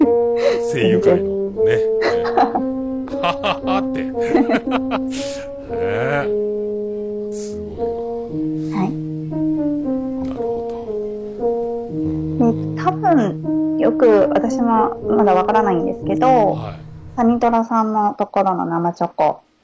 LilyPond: \new Staff \with { instrumentName = "tuba" } { \time 4/4 \tempo 4 = 116 ais4. a8 g4 a4 | ais4 c'4 cis'4 c'4 | ais4 c'4 cis'4 ais4 | gis2. ais4 |
dis2 dis'8 d'8 c'4 | ais4 gis4 ais4 dis4~ | dis2 dis'4. d'8 | c'8 ais8 gis4 ais4 dis4 | }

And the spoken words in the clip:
声優界の、ね。えーはははって。へえ。すごいわ。はい。なるほど。で、多分、よく私もまだわからないんですけど、はい。サニトラさんのところの生チョコ